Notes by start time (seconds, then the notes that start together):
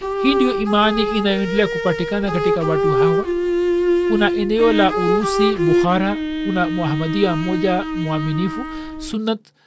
0.01 G4
0.65 G#4
1.28 A#4
2.27 G#4
2.61 G4
3.24 F4
4.59 D#4
4.89 G#4
5.22 G4
5.57 F4
5.87 D#4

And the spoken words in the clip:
Hii ndiyo imani inayoendelea kupatikana katika watu hawa. Kuna eneo la urusi bukhara kuna muhamadia mmoja mwaminifu sunnat